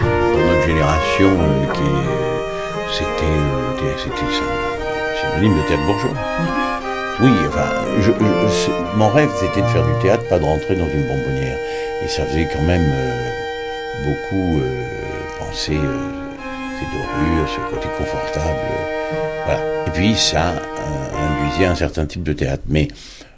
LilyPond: <<
  \new Staff \with { instrumentName = "violin" } { \time 4/4 \tempo 4 = 88 ais'8 c''8 cis''4 dis''2~ | dis''2 f''4 g''4 | ais''4 gis''4 g''4 f''8 dis''8 | d''8 dis''8 d''2 g''4~ |
g''1~ | g''1 | gis''2 g''2~ | g''2. f''4 | }
  \new Staff \with { instrumentName = "viola" } { \time 4/4 f'4 ais'2. | c''2 ais'2~ | ais'4 dis''8 d''8 dis''8 d''8 c''8 ais'8 | a'4 ais'2.~ |
ais'1~ | ais'1 | c''4 ais'2.~ | ais'1 | }
  \new Staff \with { instrumentName = "trombone" } { \time 4/4 d'8 dis'8 f'4 dis'8 f'8 g'4 | gis'4. g'8 f'4 dis'4 | f'4 dis'8 f'8 g'4 c'4 | f'2. dis'4~ |
dis'1~ | dis'1~ | dis'4 f'4 dis'2~ | dis'2. f'4 | }
  \new Staff \with { instrumentName = "double bass" } { \time 4/4 ais4. gis8 g8 f8 dis4 | gis8 ais8 c'4 d'4 dis'4 | d'4 c'4. ais8 a8 g8 | f4 ais4 ais,4 dis4~ |
dis1~ | dis2 dis'4 cis'4 | c'4 d'4 dis'2 | dis2 dis'4 d'4 | }
>>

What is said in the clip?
Pour notre génération, euh, qui est, euh, c'était, euh, c'était ça- synonyme de théâtre bourgeois. Oui, enfin, mon rêve, c'était de faire du théâtre, pas de rentrer dans une bonbonnière. Et ça faisait quand même euh, beaucoup euh, penser euh, ces dorures, ce côté confortable. voilà. Et puis, ça induisait un certain type de théâtre. Mais,